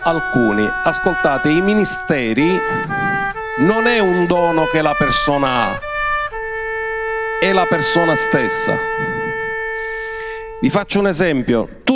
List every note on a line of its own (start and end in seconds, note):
0.00 2.33 F#4
2.38 2.87 A4
2.88 3.34 G4
3.34 4.32 A4
4.34 4.83 B4
4.83 5.31 D5
5.31 5.80 C#5
5.81 6.30 D5
6.31 10.86 A4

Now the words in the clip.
alcuni. Ascoltate, i ministeri non è un dono che la persona ha, è la persona stessa. Vi faccio un esempio, tu